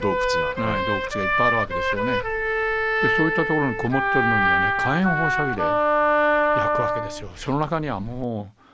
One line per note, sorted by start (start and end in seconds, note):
0.00 0.55 B4
0.55 1.10 C5
1.10 1.65 D5
1.69 1.96 C5
1.96 2.23 B4
2.23 3.89 A4
3.90 5.02 G4
5.02 5.56 F#4
5.56 7.23 D4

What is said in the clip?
洞窟が、はい、洞窟がいっぱいあるわけですよね。でそういったところにこもってるのにはね火炎放射器で焼くわけですよ。その中にはも